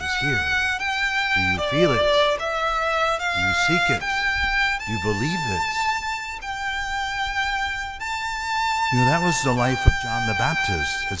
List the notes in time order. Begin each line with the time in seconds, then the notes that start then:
0.00 F#5
0.79 G5
1.57 D5
2.39 E5
3.19 F5
4.00 G5
4.79 A5
6.41 G5
7.99 A5
9.57 G5